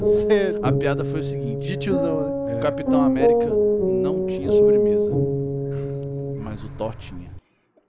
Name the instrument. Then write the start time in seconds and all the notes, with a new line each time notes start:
tuba
0.00 G#3
0.65 C#3
1.90 C#4
2.85 C4
3.20 A#3
3.49 G#3
3.79 F#3
4.46 G#3
5.11 C#3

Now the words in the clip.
Sério. A piada foi o seguinte: De tiozão, né? É. o Capitão América não tinha sobremesa. Mas o Thor tinha.